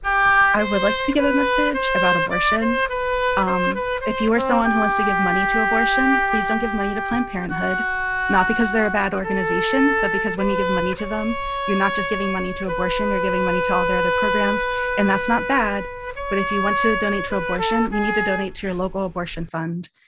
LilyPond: \new Staff \with { instrumentName = "oboe" } { \time 4/4 \tempo 4 = 104 g'4 c''4 b'4 c''4 | d''8 c''8 b'4 c''8 b'8 c''8 c'8 | g'1~ | g'4 fis'2. |
a'2 b'4 cis''4~ | cis''2 b'2~ | b'1 | cis''2 b'8 a'8 gis'4 | }